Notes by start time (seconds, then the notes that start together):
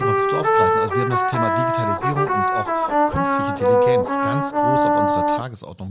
0.00 G4
0.43 A4
0.90 G4
1.11 F#4
1.33 E4
2.01 F#4
2.16 G4
2.28 F#4
2.66 E4
2.89 D4
3.14 C#4
3.59 B3
4.07 C#4
4.52 D4